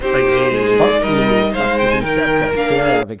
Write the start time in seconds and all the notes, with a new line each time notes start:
0.00 C4 D#4 G4 C5
0.27 A#3
0.50 G#3 G#4
0.78 D5
0.99 G3 A#4 D#5
1.52 G#3 C5 F5
1.78 G5
1.90 G#5
2.00 D#3 A#4 G5
2.54 A#3 D4 F5
2.81 G#4